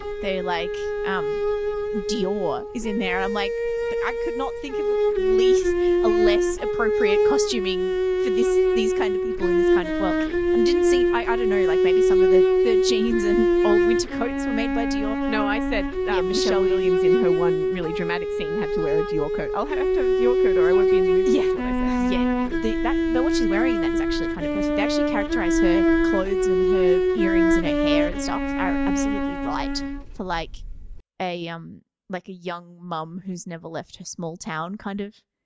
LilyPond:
\new Staff \with { instrumentName = "viola" } { \time 4/4 \tempo 4 = 64 gis'2. ais'4~ | ais'4 gis'8 fis'8 f'4 gis'4 | fis'2 f'8 dis'8 f'4 | fis'2 f'4 cis'4~ |
cis'4 fis'2 gis'4~ | gis'4 fis'2 b4 | e'2 d'4 e'4 | fis'4 e'8 d'8 cis'2 | }